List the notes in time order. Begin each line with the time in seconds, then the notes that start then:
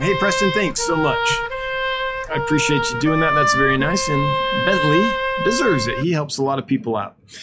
0.00 C5
0.78 A#4
1.49 C5
2.30 A#4
3.04 D5
3.79 C5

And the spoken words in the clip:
Hey, Preston, thanks so much. I appreciate you doing that. That's very nice. And Bentley deserves it. He helps a lot of people out.